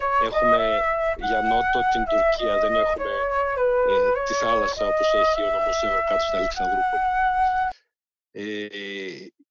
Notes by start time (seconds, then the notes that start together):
0.00 C#5
0.31 D#5
0.57 E5
1.20 F#5
2.07 E5
2.37 D#5
2.98 C#5
3.56 B4
4.14 C#5
4.76 D#5
5.34 E5
6.54 F#5